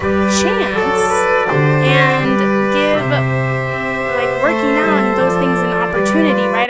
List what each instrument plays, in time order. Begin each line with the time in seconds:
0.00 double bass G3, trombone G4, violin B4, trumpet D5
0.74 double bass F#3, violin A4, trombone A4
1.09 violin B4
1.48 double bass D3, trombone G4, violin C5
1.85 trombone F#4
2.19 double bass G3, trombone G4, violin B4
2.94 double bass C3, violin C5, trumpet E5
3.69 double bass C4
4.07 double bass B3
4.44 double bass A3, trombone A4
4.82 double bass G3
5.19 double bass F3, trumpet D5
5.92 double bass G3, trombone G4, violin B4
6.27 trombone F4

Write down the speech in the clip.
chance and give like working out and those things an opportunity, right?